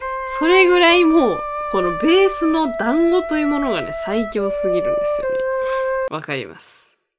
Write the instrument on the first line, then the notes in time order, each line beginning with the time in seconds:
flute
0.00 C5
0.87 D5
2.61 E5
4.36 D5
5.22 C5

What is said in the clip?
それぐらいもう、このベースの団子というものがね、最強すぎるんですよね。わかります。